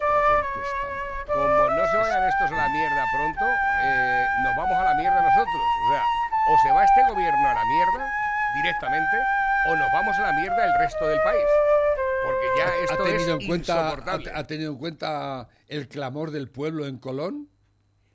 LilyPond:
\new Staff \with { instrumentName = "flute" } { \time 4/4 \tempo 4 = 143 d''4 cis''2 d''4 | e''4 fis''8 g''8 a''2 | g''2. fis''4 | g''4 ais''2 a''4 |
g''4 gis''4 ais''4 gis''4~ | gis''4 g''2.~ | g''4 f''4 dis''4 d''4~ | d''8 c''2.~ c''8 | }